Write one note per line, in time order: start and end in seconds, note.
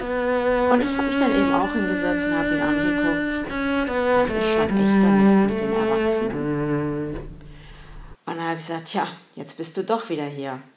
0.00 0.81 B3
0.82 1.61 C#4
1.61 3.44 D4
3.49 3.87 C#4
3.87 4.28 B3
4.28 4.68 A3
4.70 5.49 G3
5.49 6.30 A3
6.32 7.14 D3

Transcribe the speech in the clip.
Und ich habe mich dann eben auch hingesetzt und habe ihn angeguckt. Das ist schon echter Mist mit den Erwachsenen. Und dann habe ich gesagt, tja, jetzt bist du doch wieder hier.